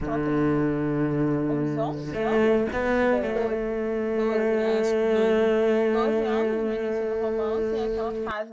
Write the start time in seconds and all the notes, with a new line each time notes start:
0.00 D3
2.13 A3
2.72 B3
3.22 A3